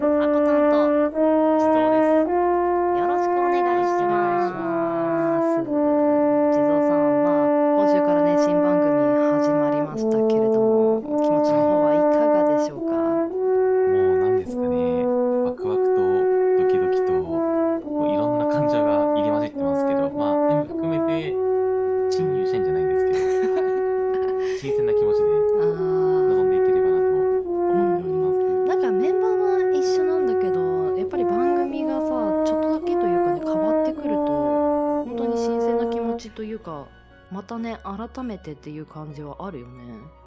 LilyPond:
\new Staff \with { instrumentName = "horn" } { \time 4/4 \tempo 4 = 53 d'4 dis'4 f'2 | e'4 d'2.~ | d'8. a4 d'4. e'8 fis'16~ | fis'8. b4 fis'4. e'8 d'16~ |
d'4~ d'16 cis'8 d'8 e'8 fis'4~ fis'16~ | fis'4.~ fis'16 gis'4 fis'4~ fis'16~ | fis'16 f'8 fis'2~ fis'8. f'8 | dis'4 f'8 dis'8 d'4 ais4 | }